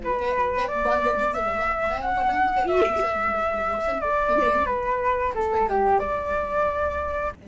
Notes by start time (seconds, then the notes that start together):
0.03 B4
0.67 D5
1.33 E5
2.01 F#5
2.67 E5
4.00 D5
4.65 B4
5.35 A4
5.68 G4
5.98 D5